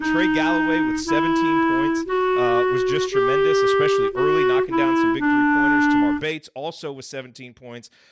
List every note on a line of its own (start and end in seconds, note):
0.00 1.03 D#4
1.05 2.05 E4
2.05 3.09 F#4
3.11 4.12 G4
4.12 4.64 F#4
4.68 5.17 E4
5.17 6.21 D4